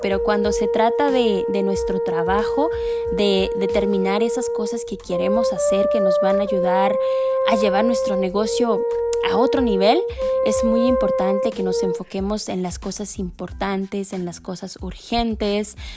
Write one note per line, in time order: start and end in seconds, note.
0.00 5.08 A#4
5.09 5.55 C5
5.55 6.46 D5
6.46 8.31 C5
8.35 10.16 A#4
10.16 11.55 C5
11.56 12.02 A#4